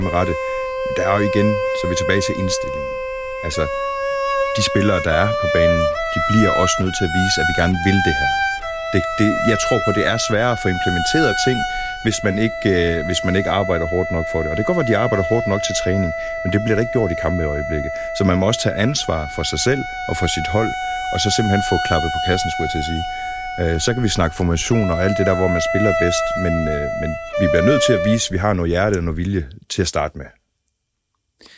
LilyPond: \new Staff \with { instrumentName = "violin" } { \time 4/4 \tempo 4 = 68 c''1 | cis''4.~ cis''16 d''4 e''4 fis''16~ | fis''8. g''4 e''2 fis''16~ | fis''4.~ fis''16 e''2~ e''16~ |
e''1~ | e''4. fis''2~ fis''8~ | fis''1 | e''2. d''4 | }